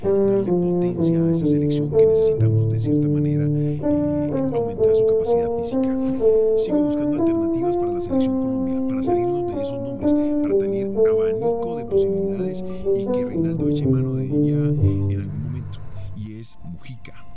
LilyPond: \new Staff \with { instrumentName = "tuba" } { \time 4/4 \tempo 4 = 126 g4 f4 e4 d4 | a4 a,4 d2 | d'4 c'8 ais8 a4 ais4 | c'4 a4 d'4 e'4 |
f'4 c'2 f'4 | cis'4 d'4 g4 a4 | ais4 g4 fis4 g8 b8 | e8 d8 c4 d4 g,4 | }